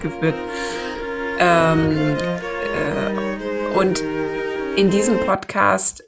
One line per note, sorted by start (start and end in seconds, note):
0.00 0.23 A#3
0.00 0.23 C#4
0.00 0.95 F4
0.00 1.43 A#4
0.26 0.48 C4
0.26 0.48 D#4
0.48 0.72 C#4
0.48 0.72 F4
0.74 0.99 C4
0.74 0.99 D#4
0.95 1.45 C#4
0.95 1.42 F4
0.95 1.43 A#4
1.42 1.69 C4
1.42 1.91 F#4
1.42 1.69 A4
1.42 1.91 D#5
1.69 1.93 A#3
1.69 1.93 A#4
1.93 2.17 A3
1.93 2.90 F4
1.93 2.39 C5
1.93 2.14 F5
2.14 2.40 F3
2.14 2.38 D#5
2.39 2.62 A#3
2.39 3.36 A#4
2.39 2.90 C#5
2.62 2.86 G#3
2.90 3.38 G3
2.90 5.30 D#4
2.90 3.14 D#5
3.14 3.39 C#5
3.37 3.86 G#3
3.37 3.86 G#4
3.37 3.87 C5
3.87 4.36 D#3
3.87 4.84 G4
3.87 4.84 A#4
4.36 4.59 D#4
4.59 4.83 C#4
4.85 5.30 C4
4.85 5.30 A4
4.85 5.30 C5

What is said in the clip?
geführt. Ähm, äh, und in diesem Podcast